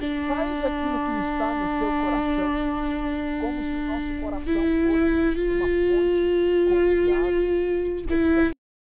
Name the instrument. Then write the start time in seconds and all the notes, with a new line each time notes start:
viola
0.00 D4
4.47 E4
5.35 F4
8.09 E4